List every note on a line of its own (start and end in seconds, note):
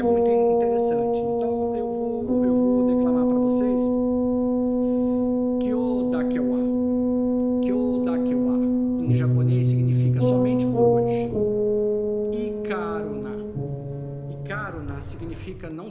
0.00 2.26 A#3
2.27 9.07 B3
9.07 10.19 B2
10.19 10.73 B3
10.73 11.30 A#3
11.33 13.55 G#3
13.55 14.68 C#3